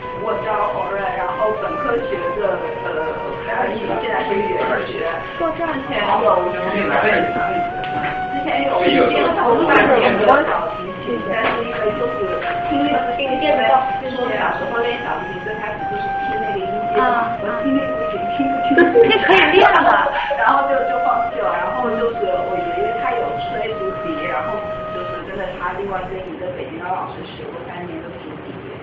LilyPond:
\new Staff \with { instrumentName = "flute" } { \time 4/4 \tempo 4 = 76 b'4. c''8 d''8 c''8 ais'4~ | ais'4 a'4 cis''4.~ cis''16 dis''16~ | dis''8. f''4 fis''4 f''4 dis''16~ | dis''4.~ dis''16 cis''4 dis''4 f''16~ |
f''8. g''4 gis''2~ gis''16 | g''4 f''4 dis''4 f''4 | g''4 gis''4 f''4 dis''4 | f''2 dis''2 | }